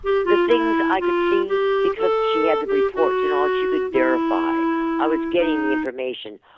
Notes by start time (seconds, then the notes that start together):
0.03 G4
0.25 F4
0.48 E4
0.98 F4
1.46 G4
1.96 A4
2.66 G4
2.93 F#4
3.90 E4
5.37 D#4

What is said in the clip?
the things I could see because she had the reports and all she could verify I was getting the information